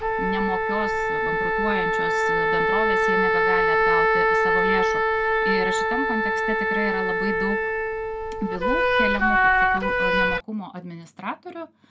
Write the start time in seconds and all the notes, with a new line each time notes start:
0.00 A4
8.60 B4
9.19 F#4
9.81 B4